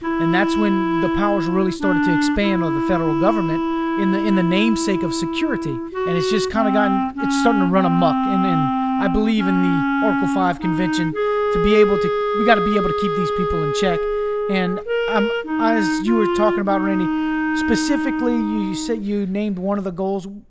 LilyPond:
\new Staff \with { instrumentName = "clarinet" } { \time 4/4 \tempo 4 = 101 e'2. d'4 | e'1~ | e'2 fis'4 c'4 | cis'4 c'2~ c'8. cis'16~ |
cis'4.~ cis'16 dis'4 gis'4~ gis'16~ | gis'1~ | gis'4 ais'4 dis'4 f'4 | dis'1 | }